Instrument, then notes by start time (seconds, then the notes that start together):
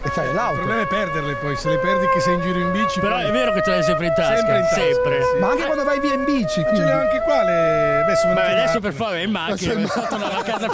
flute
0.02 C#5
1.64 C5
2.37 C#5
3.20 D#5
4.02 E5
4.79 B4
5.59 C#5
6.40 D#5
7.19 E5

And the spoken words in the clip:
Le chiavi Il dell'auto. problema è perderle poi, se le perdi che sei in giro in bici. Però poi- è vero che ce l'hai sempre in tasca. Sempre in tasca, sempre. sì. Ma anche quando vai via in bici. Ma ce Quindi. l'ho anche qua le. Beh, sono Vabbè, adesso per favore è in macchina, Ma è sotto una casa a